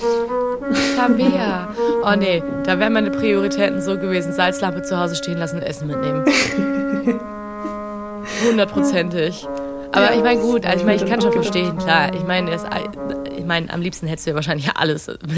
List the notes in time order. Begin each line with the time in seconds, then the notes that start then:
0.00 A#3
0.26 B3
0.60 C#4
1.19 F#3
1.47 G#3
1.75 A#3
2.08 F#3
2.35 C#4
5.89 C4
6.46 C#4
7.04 G#3
9.40 C#3
10.01 D#3
10.61 F3
11.18 A#3
11.44 G#3
11.75 F#3
12.35 G#3
12.93 C#3